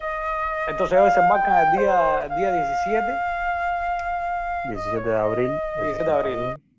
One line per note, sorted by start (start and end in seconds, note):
0.00 0.90 D#5
0.93 1.33 F5
1.33 1.76 G5
1.76 2.21 C5
2.28 4.74 F5
4.74 4.96 D#5
4.96 5.18 C#5
5.21 6.56 D#5